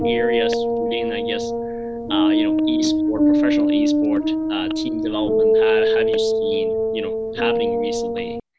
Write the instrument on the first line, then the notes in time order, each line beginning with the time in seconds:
tuba
0.00 A#3
2.08 D#4
3.16 D4
4.20 D#4
5.25 A3
7.37 A#3